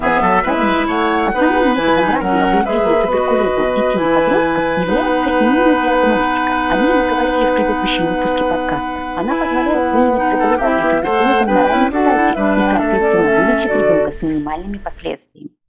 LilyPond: <<
  \new Staff \with { instrumentName = "flute" } { \time 4/4 \tempo 4 = 136 e''2 fis''2 | gis''4 fis''4 e''4 dis''4~ | dis''4 gis''2 fis''4~ | fis''1~ |
fis''1~ | fis''4 gis''4 fis''2 | e''4 fis''4 g''4 fis''4 | e''8 fis''16 g''16 e''8 d''8 e''4 d''4 | }
  \new Staff \with { instrumentName = "oboe" } { \time 4/4 gis'8 a'8 b'4 cis''4 b'4~ | b'4 ais'4 b'2~ | b'1~ | b'1~ |
b'1~ | b'2.~ b'8 a'8 | g'4 c''4 b'4 a'4 | b'4 a'2. | }
  \new Staff \with { instrumentName = "clarinet" } { \time 4/4 b4 e'2 dis'4 | e'8 dis'8 cis'4 gis'4 fis'4~ | fis'4 e'2 dis'4~ | dis'1~ |
dis'1~ | dis'4 e'2 dis'4 | e'4 a'4 d'8 e'8 fis'8 e'8 | d'4. cis'16 b16 cis'4 fis'4 | }
  \new Staff \with { instrumentName = "bassoon" } { \time 4/4 e8 fis8 gis4 a4 b4 | e4 fis4 gis8 ais8 b4 | b,4 e2 b4~ | b1~ |
b1~ | b4 e'4 b2 | c'8 b8 a4 b8 cis'8 d'4 | g4 a2 d4 | }
>>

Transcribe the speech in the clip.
зовут Савина Елена. Основным методом раннего выявления туберкулеза у детей и подростков является иммунодиагностика. О ней мы говорили в предыдущем выпуске подкаста. Она позволяет выявить заболевание туберкулезом на ранней стадии и, соответственно, вылечить ребенка с минимальными последствиями.